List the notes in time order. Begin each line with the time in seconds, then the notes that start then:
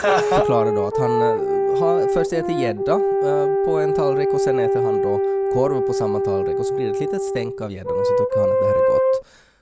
0.02 G#4
0.91 A4
1.37 G4
2.31 F4
2.76 G4
7.84 B4
8.30 C5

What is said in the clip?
förklarar då att han eh, har först äter gädda eh, på en tallrik och sen äter han då korv på samma tallrik och så blir det ett litet stänk av gäddan och så tycker han att det här är gott.